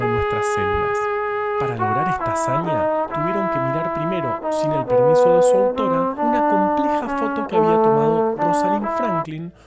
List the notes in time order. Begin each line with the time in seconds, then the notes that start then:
0.00 G#4
1.78 F#4
2.20 E4
2.65 D#4
3.10 E4
4.42 D#4
4.86 B3
5.74 C4
6.16 D4
7.05 C#4
7.50 A3
8.37 D4
8.82 E4